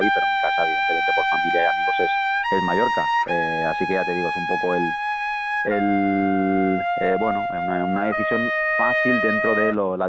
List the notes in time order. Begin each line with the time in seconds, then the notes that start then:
0.00 G5
2.43 A#5
3.27 G#5
5.69 F5
8.11 D#5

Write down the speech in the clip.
ahí, pero mi casa, evidentemente, por familia y amigos, es, es Mallorca. así que ya te digo, es un poco el, el bueno, una, una decisión fácil dentro de la